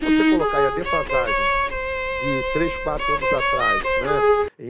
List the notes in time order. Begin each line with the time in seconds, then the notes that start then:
0.02 D#4
0.39 G#4
0.85 C#5
1.09 C5
1.27 C#5
1.70 C5
2.98 C#5
3.21 C5
3.39 C#5
3.60 D#5
3.84 C5
4.04 G#4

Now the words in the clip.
você colocar aí a defasagem de três, quatro anos atrás, né? E